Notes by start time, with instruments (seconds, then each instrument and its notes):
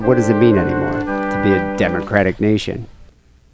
0.00 bassoon D3, clarinet D4, oboe G4, flute C5
0.54 oboe F#4
1.05 bassoon G3, oboe G4, flute B4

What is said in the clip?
what does it mean anymore to be a democratic nation?